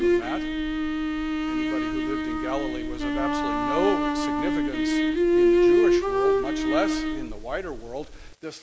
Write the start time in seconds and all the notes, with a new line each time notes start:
0.00 F4
0.22 D#4
2.99 D4
4.73 D#4
5.15 F4
6.01 G4
6.43 D#4